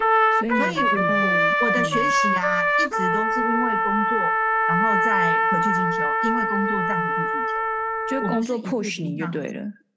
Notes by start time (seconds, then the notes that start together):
0.00 A4
0.49 B4
0.75 C#5
0.95 D5
1.90 C#5
2.42 D5
2.91 A4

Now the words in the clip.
所以，所以我、嗯、我的学习啊、嗯，一直都是因为工作，然后再回去进修，因为工作再回去进修，这样就工作 push 你就对了。